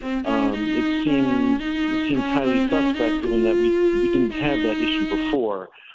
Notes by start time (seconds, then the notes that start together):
0.01 C4
0.24 C#4
0.53 D#4
1.06 C#4
1.59 D#4
2.15 C#4
2.42 C4
2.68 C#4
2.94 D#4
3.24 F4
4.30 D#4